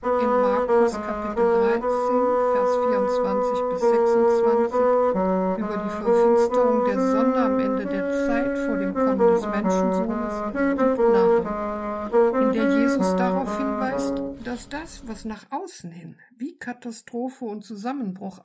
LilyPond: \new Staff \with { instrumentName = "bassoon" } { \time 4/4 \tempo 4 = 134 b4. ais8 gis4 ais4 | b1~ | b8 ais2 b4 fis8~ | fis8 gis4 ais4 b4 c'8~ |
c'4. cis'2~ cis'8 | c'8 ais8 gis8 fis4 gis4 cis'8 | c'8 ais4 gis4. ais8 c'8 | cis'4 fis4 gis4 cis4 | }